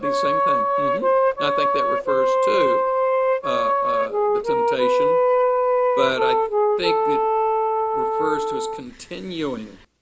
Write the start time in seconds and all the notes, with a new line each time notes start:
0.00 C#5
0.99 C5
1.34 C#5
2.05 C5
3.40 C#5
4.08 G#4
4.42 A#4
4.76 B4
6.15 A4
6.48 G#4
6.80 A4